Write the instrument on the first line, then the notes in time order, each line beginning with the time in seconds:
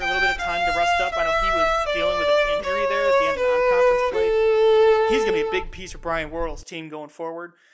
violin
0.00 G5
0.38 F5
1.11 E5
1.85 D5
2.63 C#5
3.36 B4
4.13 A4